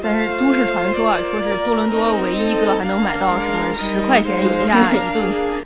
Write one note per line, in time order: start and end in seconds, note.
0.00 0.95 A3
0.00 1.88 F4
0.00 1.42 C5
0.00 0.93 F5
0.93 1.86 A#3
0.93 1.87 D5
1.42 2.36 A#4
1.86 2.80 C4
1.86 2.83 D#4
1.86 2.81 D#5
2.37 2.82 A4
2.81 3.28 A#3
2.81 3.76 D4
2.81 4.23 A#4
2.81 3.75 F5
3.28 3.75 G#3
3.77 4.22 G3
3.77 4.69 D#4
3.77 4.25 D#5
4.22 4.69 G#3
4.22 4.70 C5
4.22 5.63 F5
4.69 5.63 A#3
4.69 5.63 D4
4.69 5.16 A#4
5.16 5.62 G#4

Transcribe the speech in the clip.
但是都市传说啊，说是多伦多唯一一个还能买到什么十块钱以下 一顿